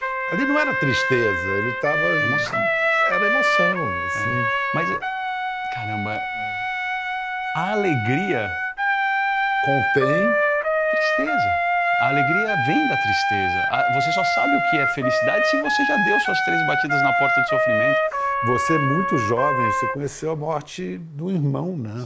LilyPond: \new Staff \with { instrumentName = "trumpet" } { \time 4/4 \tempo 4 = 96 c''2. d''4 | e''4 d''4 cis''2 | fis''1~ | fis''2 g''2 |
d''4 dis''4 f''2 | g''2 f''2 | dis''4 gis''4 fis''4 f''4 | dis''4 cis''2 c''4 | }